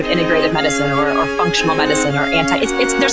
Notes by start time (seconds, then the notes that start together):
0.00 C4 D#4 G#4 D#5
0.52 C#4 F5
1.07 G#5
1.57 C4 D#4
1.85 F#5
2.09 C#4 F5
2.62 A#3 F#4 F#5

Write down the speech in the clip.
of integrative medicine or, or functional medicine or anti, it's, it's, there's